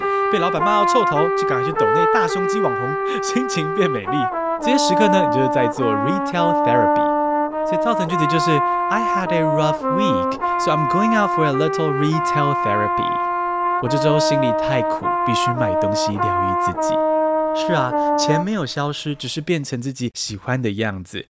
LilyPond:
\new Staff \with { instrumentName = "trombone" } { \time 4/4 \tempo 4 = 104 g'4 f'4 g'4 a'4 | g'2. fis'8 e'8 | d'2 cis'4 d'4~ | d'4 dis'4 f'2 |
dis'4 c'4 f'2 | g'4 f'2. | dis'2 f'4 dis'4 | f'4 dis'2 d'4 | }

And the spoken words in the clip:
被老板骂到臭头，就赶快去抖内大胸肌网红，心情变美丽。这些时刻呢，你就是在做 retail therapy。所以造成句子就是 I had a rough week, so I'm going out for a little retail therapy。我这周心里太苦，必须买东西疗愈自己。是啊，钱没有消失，只是变成自己喜欢的样子。